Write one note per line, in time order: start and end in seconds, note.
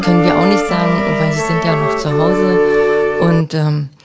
0.00 0.68 D4
0.00 0.70 A4
0.00 1.36 D5
0.00 0.69 F5
0.68 1.36 G3
0.68 1.35 A#4
0.68 2.05 E5
1.35 2.03 A3
1.35 1.68 A4
1.35 2.05 C#5
1.68 2.02 G4
2.03 3.40 D3
2.03 3.41 F#4
2.03 3.41 A4
2.03 3.41 D5